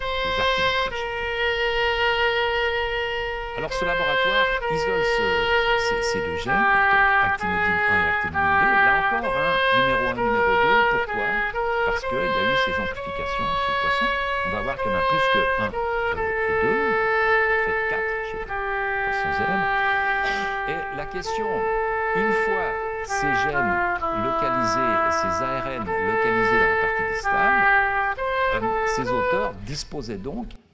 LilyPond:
\new Staff \with { instrumentName = "oboe" } { \time 4/4 \tempo 4 = 65 c''4 ais'2. | c''4 ais'2 g'4 | gis'4 g'4 c''4 ais'4 | gis'8 ais'8 c''4 cis''2 |
c''4 ais'8 a'2~ a'8 | g'2. a'4~ | a'4 g'8 f'8 e'2 | a'4. g'4 c''8 a'8 b'8 | }